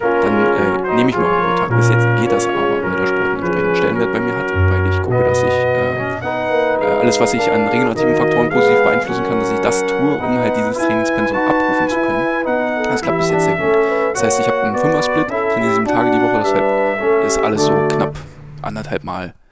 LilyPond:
<<
  \new Staff \with { instrumentName = "trumpet" } { \time 4/4 \tempo 4 = 106 ais'4. c''8 cis''4 ais'4 | cis''4 ais'4 b'4 ais'4~ | ais'4 dis''2 fis''4 | f''2 dis''4 f''4 |
fis''2. gis''4 | a''4 gis''4 fis''4 e''4~ | e''4 fis''4 d''4 e''4 | fis''4 e''2 d''4 | }
  \new Staff \with { instrumentName = "horn" } { \time 4/4 f'4 fis'4 gis'8 ais'8 f'4~ | f'4 fis'4 gis'4 fis'4~ | fis'2. b'4~ | b'4 ais'8 gis'8 fis'4 gis'4 |
ais'2 b'2~ | b'2~ b'8 a'8 g'4 | a'8 b'8 cis''4 b'4 a'8 g'8 | fis'4 b'4 a'8 g'8 fis'4 | }
  \new Staff \with { instrumentName = "trombone" } { \time 4/4 cis'4. dis'8 f'4 cis'4~ | cis'1~ | cis'4 b4. cis'8 dis'4~ | dis'4 d'4 ais4 b4 |
cis'2 dis'4 e'4 | fis'4 e'4 dis'4 e'8 d'8 | cis'4 fis'2 e'4 | d'2 cis'4 a4 | }
  \new Staff \with { instrumentName = "tuba" } { \time 4/4 ais8 gis8 fis4 f4 ais,4 | ais8 gis8 fis4 f4 fis4 | fis,4 b,2 b8 ais8 | gis4 ais4 dis4 gis4 |
fis2 b4 e'4 | dis'4 e'4 b4 e4 | a4 ais4 b4 cis'4 | d'4 g4 a4 d4 | }
>>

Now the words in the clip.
dann äh, nehme ich mir auch einen Ruhetag. Bis jetzt geht das aber, weil der Sport einen entsprechenden Stellenwert bei mir hat, weil ich gucke, dass ich ähm, äh, alles, was ich an regenerativen Faktoren positiv beeinflussen kann, dass ich das tue, um halt dieses Trainingspensum abrufen zu können. Das klappt bis jetzt sehr gut. Das heißt, ich habe einen Fünfer-Split, trainiere sieben Tage die Woche, deshalb ist alles so knapp anderthalb Mal